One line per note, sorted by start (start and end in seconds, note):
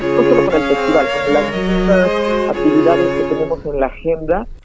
0.00 0.51 C#3
0.00 0.52 F4
0.00 0.50 G#4
0.00 0.49 C#5
0.49 0.74 C#4
0.49 1.03 G#4
0.49 2.02 C#5
0.49 1.51 F5
0.74 1.00 C4
1.01 1.27 A#3
1.01 2.01 A#4
1.29 1.53 G#3
1.51 2.03 F#3
1.51 2.52 D#5
2.01 2.54 G#3
2.01 2.26 G#4
2.01 2.52 C5
2.27 2.52 F#4
2.52 3.59 C#3
2.52 3.53 F4
2.52 3.54 G#4
2.52 3.55 C#5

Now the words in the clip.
no solo con el festival, con las distintas actividades que tenemos en la agenda,